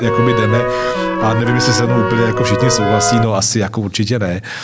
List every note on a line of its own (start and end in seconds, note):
0.00 0.47 A#3
0.00 0.93 F#4
0.00 0.70 C#5
0.00 0.48 C#5
0.47 0.93 B3
0.47 0.94 D#5
0.71 1.17 B4
0.94 1.40 F#3
0.94 1.40 E4
0.94 1.40 C#5
1.19 1.42 A#4
1.40 1.84 B2
1.40 1.87 D#4
1.40 1.87 F#4
1.40 1.84 B4
1.84 2.31 F#3
1.84 2.78 F#4
1.84 2.34 A#4
1.84 2.30 C#5
2.33 2.57 B3
2.33 3.25 B4
2.33 2.78 D#5
2.57 2.79 A#3
2.78 3.25 G#3
2.78 3.24 G#4
2.78 3.25 F5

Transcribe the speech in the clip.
jakoby jdeme. A nevím, jestli se mnou úplně jako všichni souhlasí, no asi jako určitě ne,